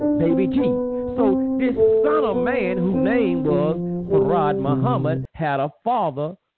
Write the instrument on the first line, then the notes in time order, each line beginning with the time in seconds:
tuba
0.00 D4
0.28 C4
0.57 B3
1.15 C4
1.76 A3
2.32 B3
2.93 C4
3.47 F3
4.09 G3
4.65 C3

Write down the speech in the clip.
Baby G. So this son of man whose name was Fard Muhammad had a father